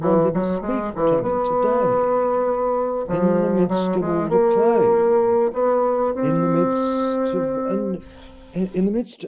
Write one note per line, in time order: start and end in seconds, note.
0.00 0.31 E3
0.33 0.61 F#3
0.61 0.91 G#3
0.95 1.22 E3
1.22 3.05 B3
3.07 3.68 F3
3.68 3.99 F#3
4.00 4.29 G#3
4.29 5.51 A#3
5.53 6.14 B3
6.14 7.98 C4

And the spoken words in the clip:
wanted to speak to me today in the midst of all the clay, in the midst of, and in the midst,